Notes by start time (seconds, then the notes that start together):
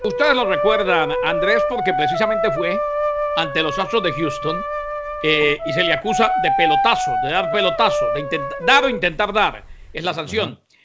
0.00 B4
0.40 D5
0.84 B4
1.28 D5
1.72 F#5
2.13 E5
2.55 D5
3.42 C#5
3.84 D5
5.58 E5
6.03 F#5
6.45 G5
6.88 F#5
7.34 E5
7.77 D5
8.17 C#5
8.60 B4